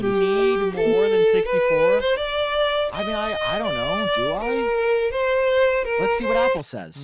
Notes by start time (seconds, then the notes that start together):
0.00 G4
0.76 A4
1.45 B4
2.00 C5
2.17 D5
2.94 D#5
3.64 D5
4.40 A#4
5.11 C5
5.84 A#4
6.21 C5